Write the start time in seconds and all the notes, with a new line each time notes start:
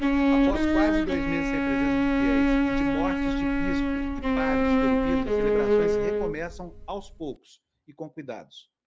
0.00 C#4
0.53 D#4
1.08 C#4
4.22 C4
5.26 G#3